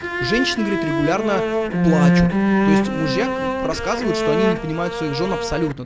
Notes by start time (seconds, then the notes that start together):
0.01 F4
0.56 E4
1.13 A3
1.72 F3
2.31 G3
2.85 C4
3.73 A#3
4.02 A3
4.56 A#3